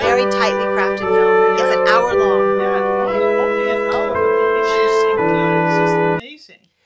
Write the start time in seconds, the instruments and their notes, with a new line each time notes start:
0.00 tuba G3, trombone G4, horn B4, trumpet D5
1.01 tuba F#3, trombone A4, horn A4
1.56 horn C5
2.09 tuba G3, trombone G4, horn B4
2.57 trombone F#4
3.06 tuba G#3, trombone E4, trumpet E5
4.14 tuba A3, trumpet C5
4.66 horn A4
5.17 tuba E3, trombone D4, trumpet B4
5.68 horn G#4